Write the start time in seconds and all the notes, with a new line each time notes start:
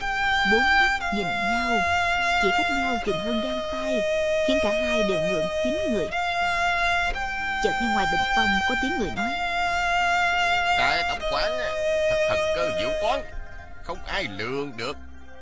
0.00 G5
1.00 F5
3.06 D#5
6.11 F5
7.14 G5
9.16 F5
11.19 D#5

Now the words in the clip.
Bốn mắt nhìn nhau, Chỉ cách nhau chừng hơn gan tay Khiến cả hai đều ngượng chín người. Chợt nghe ngoài bình phong Có tiếng người nói. Tại tổng quản Thật thần cơ diệu toán, Không ai lường được.